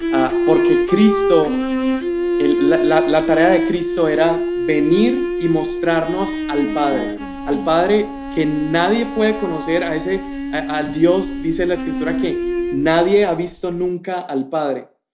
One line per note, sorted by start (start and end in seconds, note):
0.00 0.29 E4
0.30 0.87 F4
0.87 1.44 G4
1.46 2.01 C4
2.01 3.15 F4
3.16 3.73 E4
3.75 6.02 F4
6.02 7.16 D#4
7.17 11.73 C#4
11.73 12.28 C4
12.28 12.85 F4